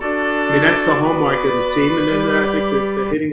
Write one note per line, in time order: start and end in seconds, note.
0.00 1.03 D4
0.00 2.10 F#4
0.00 1.03 A4
0.00 3.14 D5
1.03 2.08 B3
1.03 3.14 B4
2.09 3.14 G3
2.09 3.15 G4